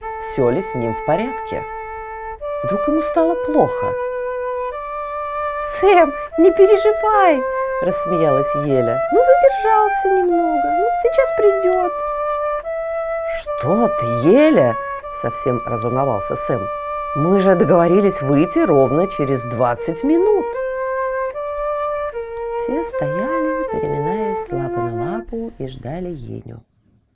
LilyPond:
\new Staff \with { instrumentName = "flute" } { \time 4/4 \tempo 4 = 76 a'2. d''4 | b'2 d''2 | e''4 c''4 d''4 e''8 f''8 | g''4 f''4 e''4 d''4 |
e''4 d''4 cis''4 d''4~ | d''1~ | d''4 ais'4 c''4 d''4 | ais'4 c''4 a'4 f'4 | }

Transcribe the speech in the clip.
все ли с ним в порядке. Вдруг ему стало плохо– «Сэм, не переживай!»– рассмеялась Еля. «Ну, задержался немного. Ну, сейчас придет». «Что ты, Еля?»– совсем разволновался Сэм. «Мы же договорились выйти ровно через двадцать минут». Все стояли, переминаясь с лапы на лапу и ждали Еню.